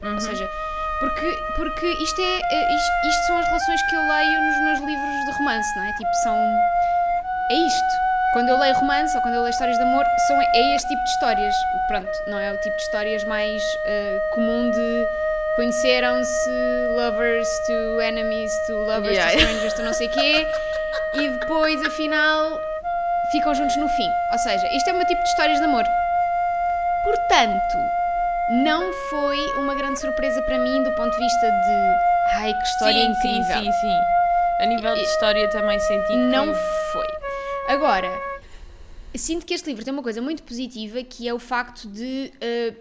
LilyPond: \new Staff \with { instrumentName = "flute" } { \time 4/4 \tempo 4 = 50 dis''2 f''4 g''4 | gis''4 f''4 fis''2 | f''4 fis''4 dis''2~ | dis''1~ |
dis''2. f''4~ | f''1 | cis''4 dis''4 f''4 fis''4 | f''4 dis''2 cis''4 | }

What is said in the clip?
Ou seja, porque, porque isto, é, eh, isto, isto são as relações que eu leio nos meus livros de romance, não é? Tipo, são. É isto. Quando eu leio romance ou quando eu leio histórias de amor, são, é este tipo de histórias. Pronto, não é o tipo de histórias mais eh, comum de conheceram-se, lovers to enemies to lovers Yeah. to strangers to não sei quê, e depois, afinal, ficam juntos no fim. Ou seja, isto é o meu tipo de histórias de amor. Portanto, não foi uma grande surpresa para mim do ponto de vista de ai que história sim, incrível. Sim, sim, sim. A nível de história também senti que... Não foi. Agora, sinto que este livro tem uma coisa muito positiva que é o facto de eh,